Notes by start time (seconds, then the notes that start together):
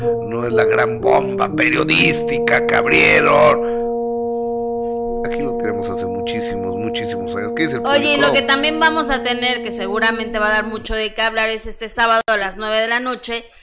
0.00 A#3
0.50 A3
1.01 G3
1.48 D#3
1.99 A#3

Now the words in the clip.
no es la gran bomba periodística que abrieron. Aquí lo tenemos hace muchísimos, muchísimos años. ¿Qué es el Oye, y lo que también vamos a tener, que seguramente va a dar mucho de qué hablar, es este sábado a las 9 de la noche,